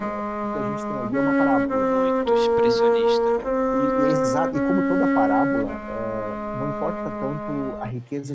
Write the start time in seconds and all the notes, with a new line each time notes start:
0.00 G#3
1.11 C#4
1.68 C4
2.25 A#3
3.43 C4
4.52 C#4
5.67 G#3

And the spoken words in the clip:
né? Porque o que a gente tem ali é uma parábola. Muito expressionista. Muito. E, e, exato, e como toda parábola, é, não importa tanto a riqueza